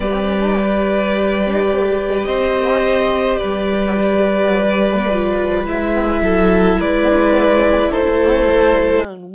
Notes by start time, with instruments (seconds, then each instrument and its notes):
0.00 cello G3, viola G4, violin B4 D5
2.24 cello C4, violin C5 D#5
3.37 cello G3, violin B4 D5
5.10 viola F4
5.66 cello G#3, viola E4, violin E5
6.21 cello F#3, violin A4
6.79 cello G#3, violin B4 D5
7.90 cello A3, violin A4 C5